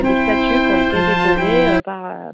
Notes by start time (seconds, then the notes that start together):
0.00 C4 E4 C5 G5
0.91 F3 F4 A5
1.37 E4 G5